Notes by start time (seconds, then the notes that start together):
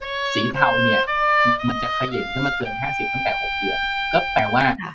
0.00 C#5
0.54 C5
1.06 D5
1.58 D#5
2.11 F5
2.64 G5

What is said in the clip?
สีเทาเนี่ย มันจะขย่งขึ้นมาเกิน 50 ตั้งแต่ 6 เดือน ก็แปลว่า